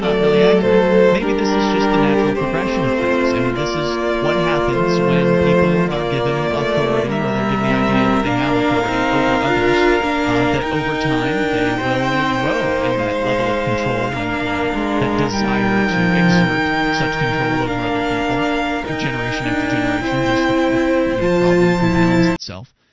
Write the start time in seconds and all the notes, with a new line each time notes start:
0.00 F#3 A3 A4 D5
0.61 C5
1.20 G3 D4 G4 A#4
2.34 A3 C4 C5
2.97 F4
3.55 A#3 D5
4.71 F3 A3 C5
5.89 A#3 D5
6.50 A3
7.06 G3 A#4 E5
7.67 C4
8.25 A#3 D4 F5
8.83 C4 D#4
9.42 D4 F4
10.02 A#3 D4
10.61 D#4 G5
11.19 D4
11.76 C4 C5
12.39 A#3
12.95 G#3 F5
14.13 A#3 D4 A#4
14.74 G#3
15.30 G3 D#4 G5
15.89 F3
16.49 D#3
17.65 A#3 D4 F5
18.85 D#4 G5
19.43 D4
20.00 C4 E4 C5
21.20 F3 F4 A5
21.80 E4